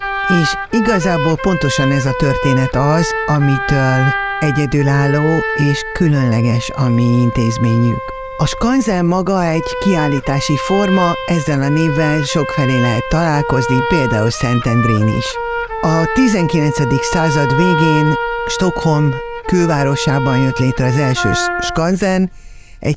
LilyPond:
\new Staff \with { instrumentName = "oboe" } { \time 4/4 \tempo 4 = 88 g'4 a'8 b'8 c''4 b'4 | a'4 g'2 a'4~ | a'4 c''2.~ | c''2 b'4 c''4~ |
c''4 b'4 c''4. ais'8~ | ais'4 dis''8 d''8 c''8 ais'8 a'4 | ais'1~ | ais'8 a'8 ais'4. a'8 f'4 | }